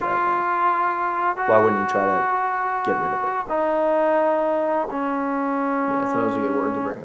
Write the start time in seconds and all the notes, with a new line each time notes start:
0.01 F4
1.36 F#4
3.48 D#4
4.90 C#4